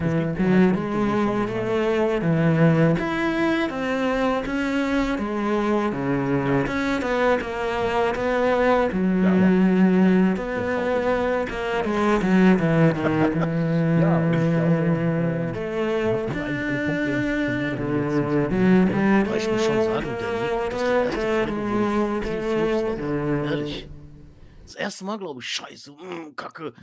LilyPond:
\new Staff \with { instrumentName = "cello" } { \time 4/4 \tempo 4 = 81 e8 fis8 gis4 a4 e4 | e'4 c'4 cis'4 gis4 | cis4 cis'8 b8 ais4 b4 | fis2 b4. ais8 |
gis8 fis8 e8 dis8 e2~ | e4 a4 d'2 | d4 fis8 g8 a4 ais4 | b8 a8 gis4 a4 d4 | }